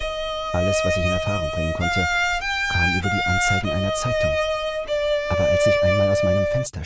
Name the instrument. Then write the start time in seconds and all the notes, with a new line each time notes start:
violin
0.00 D#5
1.80 F5
2.40 G5
3.02 F5
3.64 D#5
4.87 D5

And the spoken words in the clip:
Alles, was ich in Erfahrung bringen konnte, kam über die Anzeigen einer Zeitung. Aber als ich einmal aus meinem Fenster